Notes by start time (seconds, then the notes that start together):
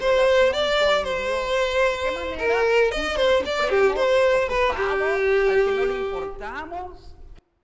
0.00 C5
0.53 D5
1.04 C5
2.38 A#4
2.91 D#5
3.16 C5
3.45 D5
3.69 G4
3.96 C5
4.48 B4
4.76 G4